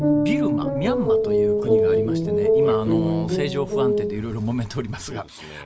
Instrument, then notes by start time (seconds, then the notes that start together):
tuba
0.00 D4
0.63 C#4
0.84 B3
1.04 A3
1.24 G#3
1.66 A3
2.05 E3
2.25 G#3
2.43 A3
2.86 E3
3.29 F#3
3.69 G#3